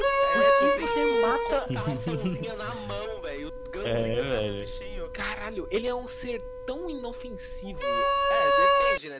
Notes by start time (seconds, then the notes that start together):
0.00 C#5
0.80 A#4
1.58 B4
7.81 C#5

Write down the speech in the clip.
Por que você tu mata- a raçãozinha na mão, velho. Os grãozinhos É, do bichinho. Caralho, ele é um ser tão inofensivo. É, depende, né?